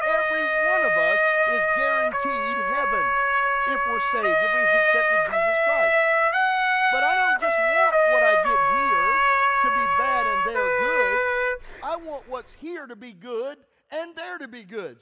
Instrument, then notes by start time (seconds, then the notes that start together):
trumpet
0.00 D#5
2.12 C#5
4.22 D#5
5.32 E5
6.32 F#5
7.41 E5
7.91 D#5
8.44 C#5
10.54 B4